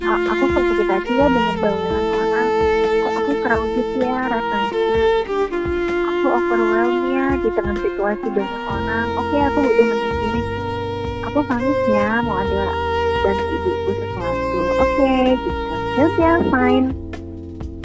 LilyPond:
\new Staff \with { instrumentName = "violin" } { \time 4/4 \tempo 4 = 114 f'2 ais'4 a'4~ | a'1 | ais'4 a'4 g'8 f'4.~ | f'1 |
ais'1~ | ais'2 c''4 ais'4~ | ais'2. c''4~ | c''4 ais'2~ ais'8 gis'8 | }